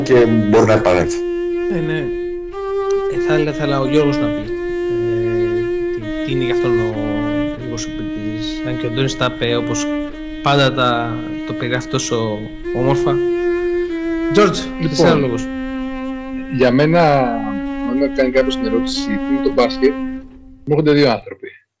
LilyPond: \new Staff \with { instrumentName = "viola" } { \time 4/4 \tempo 4 = 95 dis'4 f'2. | g'4 f'8 dis'8 d'4 f'4~ | f'4. dis'8 f'4 d'4 | dis'2. d'4 |
dis'1 | f'2 e'4 c'4~ | c'2. cis'4~ | cis'4 c'4 cis'4 c'4 | }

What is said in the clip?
και μπορεί να επανέλθω. Ε, ναι. Ε, θα ήθελα ο Γιώργος να πει. Ε, τι, τι, είναι για αυτόν ο, ο Γιώργος ο Πίτης. Αν και ο Αντώνης τα είπε όπως πάντα τα, το περιγράφει τόσο όμορφα. George, Λοιπόν. λοιπόν, λόγος. Για μένα, αν με κάνει κάποιος την ερώτηση τι είναι το μπάσκετ, μου έρχονται δύο άνθρωποι.